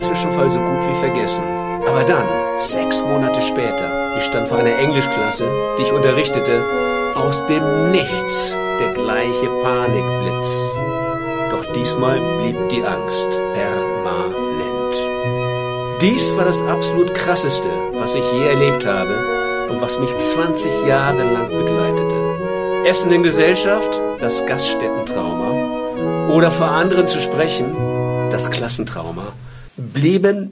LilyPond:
<<
  \new Staff \with { instrumentName = "violin" } { \time 4/4 \tempo 4 = 67 c''2 cis''4 dis''4 | f''4 fis''8 f''8 dis''4 f''4 | fis''4. e''8 dis''2 | e''4 dis''4 cis''2 |
dis''2 cis''2 | dis''8 e''8 fis''4 dis''4 e''4 | dis''8 cis''4. b'4 cis''4 | dis''4 cis''2 b'4 | }
  \new Staff \with { instrumentName = "saxophone" } { \time 4/4 a'2 ais'4 gis'4~ | gis'4 ais'4 c''4 cis''4~ | cis''4 b'8 ais'8 b'2~ | b'8 ais'8 b'4 ais'2 |
b'2. ais'4 | b'4 cis''4 b'4. ais'8 | b'4 ais'4 gis'4 fis'8 e'8 | dis'4 gis'4 fis'2 | }
  \new Staff \with { instrumentName = "horn" } { \time 4/4 f'2. dis'4 | cis'2 gis'2 | cis'4 fis'2. | e'4 fis'2.~ |
fis'2 gis'4 fis'4~ | fis'2. e'8 fis'8 | gis'4 fis'4 dis'4 cis'4 | b2 ais4 dis'4 | }
  \new Staff \with { instrumentName = "tuba" } { \time 4/4 f2 ais4 c'4 | cis'4 ais4 gis4 cis'8 b8 | ais8 gis8 fis4 b4 b,4 | cis4 dis8 e8 fis2 |
b4 b,4 e4 fis4 | b4. ais8 b8 dis'8 gis8 fis8 | e4 fis4 gis4 ais4 | b4 e4 fis4 b,4 | }
>>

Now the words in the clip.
Zwischenfall so gut wie vergessen. Aber dann, sechs Monate später, ich stand vor einer Englischklasse, die ich unterrichtete, aus dem Nichts der gleiche Panikblitz. Doch diesmal blieb die Angst permanent. Dies war das absolut krasseste, was ich je erlebt habe und was mich 20 Jahre lang begleitete. Essen in Gesellschaft, das Gaststättentrauma, oder vor anderen zu sprechen, das Klassentrauma, blieben